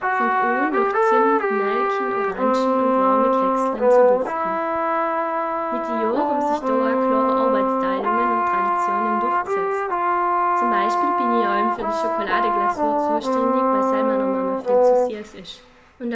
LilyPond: \new Staff \with { instrumentName = "trombone" } { \time 4/4 \tempo 4 = 127 fis'4. g'8 a'4 g'4~ | g'4 c'2. | b4 e'2.~ | e'4 d'4 c'2~ |
c'4 f'2. | g'4 f'2.~ | f'4 e'4 f'4 d'4 | c'2. b4 | }